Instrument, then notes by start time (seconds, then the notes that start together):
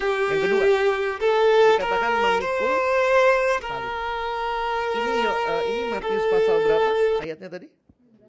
violin
0.00 G4
1.20 A4
1.81 A#4
2.40 C5
3.61 A#4
6.02 A4